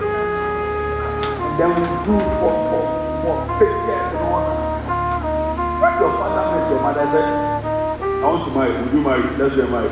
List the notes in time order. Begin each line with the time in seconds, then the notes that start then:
0.00 G#4
1.38 F4
2.07 D#4
3.47 F4
4.12 D#4
4.88 F4
5.21 D#4
5.56 F4
6.25 D#4
6.95 D4
7.62 D#4
8.00 G4